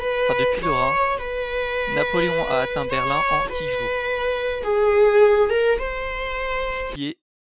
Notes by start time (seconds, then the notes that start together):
0.00 B4
0.62 C#5
1.18 B4
2.90 C#5
3.49 B4
4.63 G#4
5.49 A#4
5.78 C5